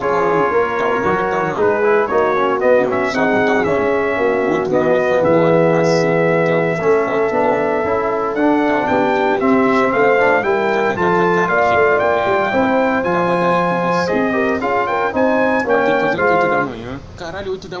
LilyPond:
<<
  \new Staff \with { instrumentName = "trumpet" } { \time 4/4 \tempo 4 = 115 cis''2. b'4 | cis''4 dis''8 e''8 fis''4 e''4~ | e''4 dis''4 e''2~ | e''1 |
fis''4 g''4 e''4 f''4 | g''4 a''4 f''4 g''4~ | g''4 gis''2 dis''4 | f''8 g''8 gis''4 g''4 f''4 | }
  \new Staff \with { instrumentName = "horn" } { \time 4/4 gis'4 ais'2 gis'4 | fis'2 gis'2 | fis'2 gis'2~ | gis'4 a'2.~ |
a'4 g'2 c''4 | ais'4 a'4 d''2 | c''2.~ c''8 ais'8 | gis'8 ais'8 c''4 cis''4 c''4 | }
  \new Staff \with { instrumentName = "trombone" } { \time 4/4 f'2 fis'4 dis'8 e'8 | dis'8 cis'8 b8 cis'8 dis'4 cis'4~ | cis'4 b2.~ | b4 cis'4 d'4 e'4 |
d'2 c'4. d'8 | e'4 f'2. | e'4 f'2 gis'8 g'8 | f'4 dis'4 cis'4 f'4 | }
  \new Staff \with { instrumentName = "tuba" } { \time 4/4 cis'4 ais4 fis4 gis4 | ais4 b4 c'4 cis'4 | ais4 b4 e2~ | e4 a4 b4 cis'4 |
d'4 b4 c'4 a4 | g4 f4 ais8 a8 ais8 g8 | c'4 f2 c'4 | cis'4 c'4 ais4 gis4 | }
>>